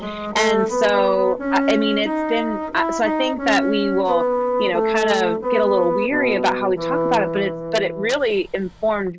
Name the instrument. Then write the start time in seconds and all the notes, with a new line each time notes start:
bassoon
0.00 G#3
0.35 A3
0.68 B3
1.39 C#4
2.04 D#4
2.73 E4
3.03 D#4
3.37 C#4
4.06 B3
4.72 A3
5.41 B3
6.09 B2
6.75 E3